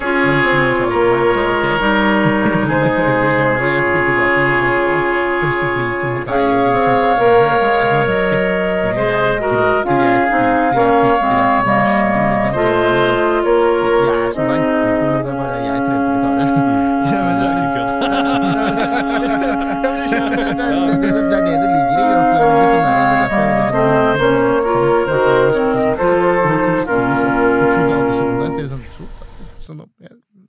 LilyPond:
<<
  \new Staff \with { instrumentName = "flute" } { \time 4/4 \tempo 4 = 67 cis''2. c''4 | cis''2. f''4~ | f''4 dis''2 f''4~ | f''4 dis''2 cis''4 |
dis''4 f''2.~ | f''2.~ f''8 dis''8 | f''2 dis''4 cis''4 | c''8 cis''16 dis''16 c''4 ais'2 | }
  \new Staff \with { instrumentName = "oboe" } { \time 4/4 gis'4 ais'2 gis'4~ | gis'2. cis''4~ | cis''2 c''8 ais'8 gis'4 | cis''2 c''4 ais'4 |
gis'1~ | gis'1~ | gis'4 cis''4. c''4 ais'8~ | ais'4 a'4 f'2 | }
  \new Staff \with { instrumentName = "clarinet" } { \time 4/4 f'2 dis'2 | f'2. gis'4 | ais'2 gis'8 fis'8 f'8 dis'8 | cis'8 c'8 ais4 f'2 |
dis'4 cis'2.~ | cis'1~ | cis'8 dis'8 cis'8 c'8 ais8 c'8 cis'8 f'8 | fis'8 c'8 f'8 dis'8 cis'2 | }
  \new Staff \with { instrumentName = "bassoon" } { \time 4/4 cis'8 c'8 ais8 gis8 g4 gis4 | cis2. cis'8 c'8 | ais8 gis8 fis4 gis4 cis'8 c'8 | ais8 gis8 g4 a4 ais4 |
c'4 cis'2 cis4~ | cis2. cis'4~ | cis'8 c'8 ais8 gis8 g8 a8 ais4 | dis4 f4 ais,2 | }
>>